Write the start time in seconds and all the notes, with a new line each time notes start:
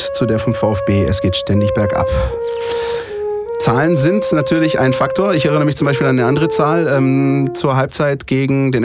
0.00 C#5
1.52 C5
2.29 A#4
3.07 G#4
3.45 A#4
3.84 C5
5.78 A#4
6.16 A4
6.91 F4